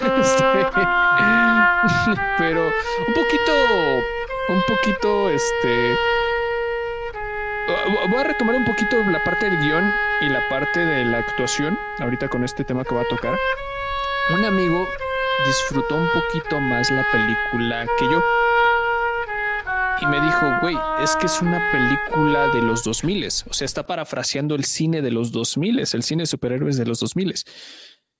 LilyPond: \new Staff \with { instrumentName = "oboe" } { \time 4/4 \tempo 4 = 84 c'4 f'2 g'8 a'8 | ais'2 c''4 ais'4~ | ais'2 gis'2~ | gis'1~ |
gis'2 ais'8 c''8 cis''4~ | cis''4 c''4 ais'4 gis'4~ | gis'4 ais'2 gis'8 fis'8 | f'4 dis'4 gis'4 ais'4 | }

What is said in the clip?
este, pero un poquito, un poquito, este. Voy a retomar un poquito la parte del guion y la parte de la actuación ahorita con este tema que va a tocar. Un amigo disfrutó un poquito más la película que yo y me dijo, güey, es que es una película de los 2000, o sea, está parafraseando el cine de los 2000, el cine de superhéroes de los 2000.